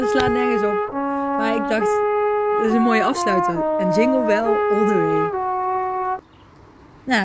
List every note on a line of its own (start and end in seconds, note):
0.00 0.88 G#4
0.91 1.78 C#4
1.78 2.67 G#4
2.69 3.13 F#4
3.14 3.55 F4
3.55 4.43 D#4
4.44 5.32 G#4
5.32 6.19 F#4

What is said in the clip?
dat slaat nergens op. Maar ik dacht, dat is een mooie afsluiter. En jingle bell all the way. Nou,